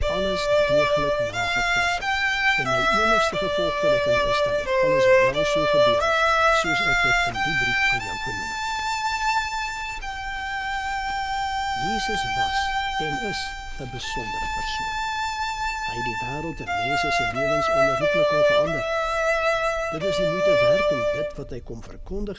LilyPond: \new Staff \with { instrumentName = "violin" } { \time 4/4 \tempo 4 = 90 d''2 f''4 g''4 | e''4 d''2 c''4 | d''4 e''4 f''4 g''4 | a''2. g''4~ |
g''1~ | g''4 a''2.~ | a''4 f''4 e''4 d''4 | e''2 d''2 | }